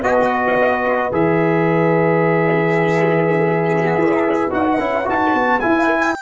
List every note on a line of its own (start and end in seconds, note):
0.00 1.11 B3
0.00 1.11 F#4
0.00 6.14 B4
0.00 1.12 D#5
1.11 3.95 E3
1.11 4.50 G#4
1.11 4.53 E5
3.95 4.50 E4
4.50 4.79 D#4
4.50 4.77 F#4
4.50 5.07 F#5
4.79 5.06 C#4
4.79 5.05 E4
5.05 5.33 D#4
5.05 5.59 F#4
5.05 5.59 A5
5.33 5.61 B3
5.59 6.15 E4
5.59 6.14 G#5